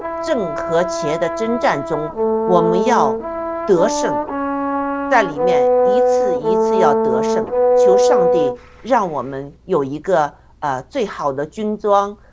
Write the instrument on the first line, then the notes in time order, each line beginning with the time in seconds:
trombone
0.00 E4
2.13 A3
3.19 E4
3.74 D4
4.28 C#4
5.34 B3
6.39 A3
7.48 B3